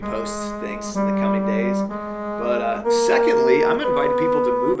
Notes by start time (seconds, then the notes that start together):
0.01 G#3
0.94 G3
1.88 G#3
2.83 A#3
3.81 B3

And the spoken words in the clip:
post things in the coming days. But uh, secondly, I'm inviting people to move